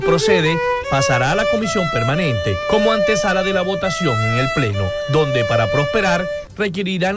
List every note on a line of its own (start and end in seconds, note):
0.00 0.20 G4
0.20 0.42 A4
0.44 0.83 B4
0.83 1.26 C#5
1.28 1.61 D5
1.61 2.13 E5
2.13 3.84 D5
3.84 4.69 E5
4.73 6.44 D5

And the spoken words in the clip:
procede, pasará a la comisión permanente como antesala de la votación en el Pleno, donde para prosperar requerirán